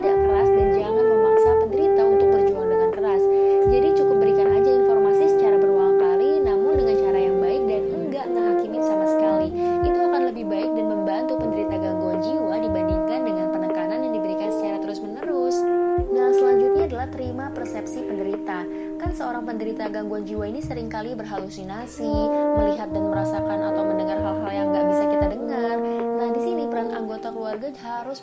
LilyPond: \new Staff \with { instrumentName = "horn" } { \time 4/4 \tempo 4 = 71 g'4 a'4 g'4 a'8 g'8~ | g'1~ | g'4.~ g'16 f'8 dis'4 f'8.~ | f'16 dis'2.~ dis'8.~ |
dis'2 f'4 g'4 | dis'1~ | dis'2 d'4 dis'4~ | dis'4 d'4 ais2 | }